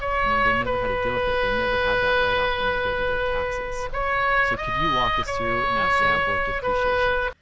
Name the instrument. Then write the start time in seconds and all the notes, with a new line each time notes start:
oboe
0.00 C#5
0.65 B4
3.92 C#5
4.57 D#5
5.26 C#5
6.62 B4